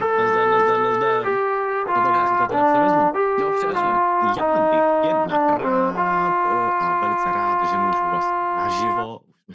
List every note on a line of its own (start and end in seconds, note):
0.00 1.23 A4
1.23 1.86 G4
1.87 2.49 F4
2.51 3.14 D4
3.14 3.74 G4
3.74 4.37 F4
4.39 5.29 D#4
5.29 5.61 D4
5.62 5.93 C4
5.96 9.06 F4